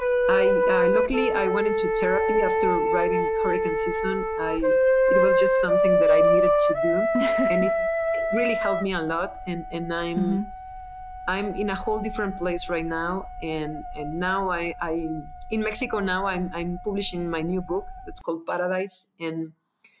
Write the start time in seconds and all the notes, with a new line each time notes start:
0.00 B4
1.12 A4
4.61 C5
5.66 D5
6.74 E5
8.84 F#5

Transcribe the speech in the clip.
I uh, luckily I went into therapy after writing Hurricane Season. I it was just something that I needed to do, and it, it, really helped me a lot. And and I'm mm-hmm. I'm in a whole different place right now. And and now I I in Mexico now I'm I'm publishing my new book that's called Paradise and